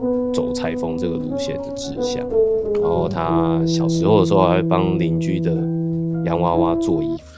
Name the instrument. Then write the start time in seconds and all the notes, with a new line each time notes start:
tuba
0.00 B3
1.29 C#4
1.97 B3
2.30 A3
2.63 G#3
2.93 F#3
3.26 E3
6.53 E4